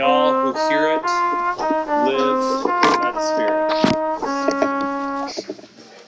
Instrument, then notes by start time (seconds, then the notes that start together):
trombone
0.02 C4
0.54 D#4
1.03 F4
1.61 D#4
1.87 D4
2.12 C4
2.66 F4
3.14 D#4
4.25 C#4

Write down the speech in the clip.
all who hear it live by the Spirit.